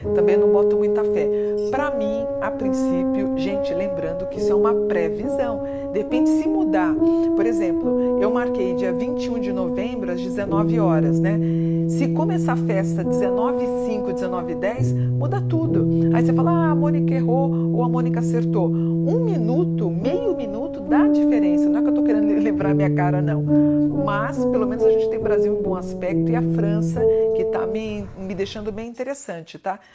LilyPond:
\new Staff \with { instrumentName = "tuba" } { \time 4/4 \tempo 4 = 69 gis2 cis'4 c'4 | cis'4 gis4 cis'4 dis'4 | e'4 b2. | e2. b4~ |
b4 b,4 e2~ | e2. cis'4 | d'2 d4 d'8 cis'8 | b8 a8 gis8 fis8 e4 a4 | }